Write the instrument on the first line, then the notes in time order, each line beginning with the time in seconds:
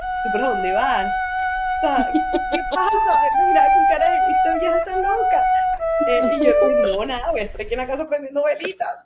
flute
0.00 F#5
2.74 A5
3.33 G5
3.96 F#5
4.54 E5
4.86 F#5
5.01 G5
5.16 F#5
5.78 E5
6.37 D5